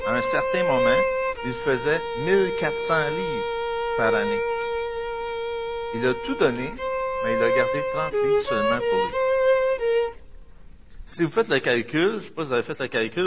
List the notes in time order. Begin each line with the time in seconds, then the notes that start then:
0.00 C5
1.35 A#4
6.77 C5
8.11 G#4
8.45 C#5
8.79 A#4
9.12 C5
9.78 A#4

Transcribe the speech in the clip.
À un certain moment, il faisait 1400 livres par année. Il a tout donné, mais il a gardé 30 livres seulement pour lui. Si vous faites le calcul, je ne sais pas si vous avez fait le calcul